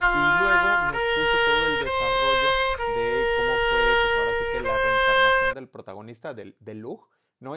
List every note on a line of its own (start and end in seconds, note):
0.00 0.92 F4
0.92 1.85 A#4
1.85 2.77 C5
2.78 4.62 A#4
4.64 5.53 C5